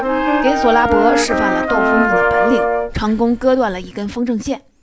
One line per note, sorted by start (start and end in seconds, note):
0.00 0.21 C4
0.00 0.85 D#4
0.00 0.43 C5
0.06 0.44 G#5
0.25 0.44 D4
0.43 0.85 D#4
0.43 1.05 A#4
0.43 0.83 G5
0.83 1.27 A#3
0.83 1.25 D4
0.83 1.25 F5
1.06 1.26 G#4
1.25 1.68 C4
1.25 1.66 D#4
1.25 1.66 G4
1.25 2.08 D#5
1.66 2.09 A3
1.66 2.06 C4
1.66 2.90 F4
2.06 2.89 A#3
2.06 2.91 A#3
2.06 2.91 D5